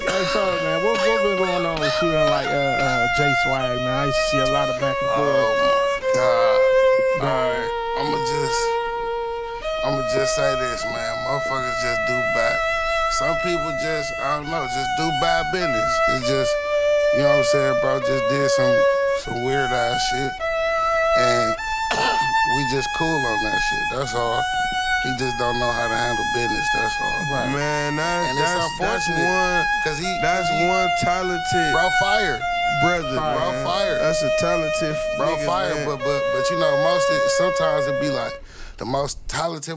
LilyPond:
\new Staff \with { instrumentName = "violin" } { \time 4/4 \tempo 4 = 50 cis''4. dis''8 f''4 dis''4 | cis''4 c''4 ais'2 | dis''4 e''2. | fis''4 e''8 d''4. cis''4 |
fis''4 e''4 a''4 gis''4 | fis''4 gis''2 ais''4 | gis''4 f''4 fis''4 f''8 dis''8~ | dis''2 cis''2 | }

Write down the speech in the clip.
hey, so man, what what been going on with you and like uh, uh, J Swaqq, man? I used to see a lot of back and forth. Oh my god! All right, I'ma just, I'ma just say this, man. Motherfuckers just do bad. Some people just, I don't know, just do bad business. It's just, you know what I'm saying, bro? Just did some some weird ass shit, and we just cool on that shit. That's all. He just don't know how to handle business. That's all. Right. Man, that, And it's that's, that's one because he- that's he- one talented Bro, fire. brother. Fire. Bro, man. fire. That's a talented bro nigga, fire man. but but but you know most it, sometimes it be like the most talented